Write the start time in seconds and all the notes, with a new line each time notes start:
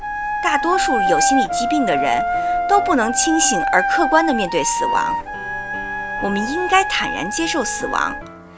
0.00 G#5
0.72 G5
1.47 F5
2.98 G5
4.46 A#5
5.25 G#5